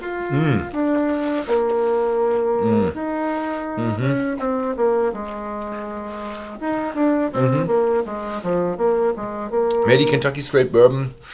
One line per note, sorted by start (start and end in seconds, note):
0.00 0.73 F4
0.73 1.46 D4
1.47 2.93 A#3
2.94 4.00 D#4
4.00 4.37 C#4
4.39 4.76 C4
4.76 5.13 A#3
5.13 6.60 G#3
6.60 6.94 D#4
6.94 7.31 D4
7.32 7.67 C4
7.67 8.03 A#3
8.05 8.41 G#3
8.42 8.77 F3
8.77 9.13 A#3
9.16 9.50 G#3
9.50 10.23 A#3